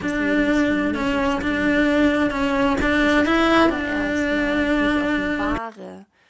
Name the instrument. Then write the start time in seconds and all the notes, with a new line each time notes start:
cello
0.01 D4
0.94 C#4
1.41 D4
2.30 C#4
2.81 D4
3.25 E4
3.69 D4